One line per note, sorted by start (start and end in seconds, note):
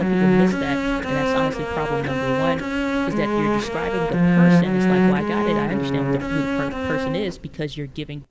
0.00 0.51 F#3
0.51 1.03 C#4
1.03 1.52 C4
1.52 2.04 A#3
2.06 2.58 C4
2.59 3.11 C#4
3.11 3.63 G#3
3.63 4.13 A#3
4.13 4.64 F3
4.64 5.16 F#3
5.17 5.69 G#3
5.69 6.20 C#3
6.20 6.71 C#4
6.71 7.23 C4